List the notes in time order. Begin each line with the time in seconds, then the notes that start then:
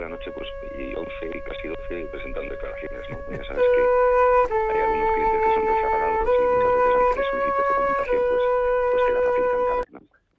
0.00 C#5
3.57 B4
4.49 A4
6.24 B4
7.16 C#5
8.06 B4